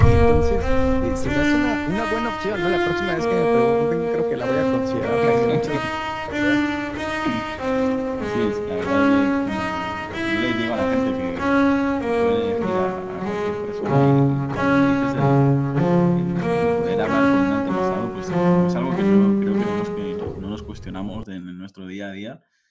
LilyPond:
\new Staff \with { instrumentName = "double bass" } { \time 4/4 \tempo 4 = 95 ais4 c'4 d'4 dis'4 | f'4 ais2 c'4 | ais4 dis'4 d'4 dis'4 | c'4 gis4 cis'4 dis'4 |
e'4 c'4 cis'4 ais4 | fis4 gis4 cis4 cis'4 | cis4 f4 ais4 cis'4 | fis4 f4 g4 gis4 | }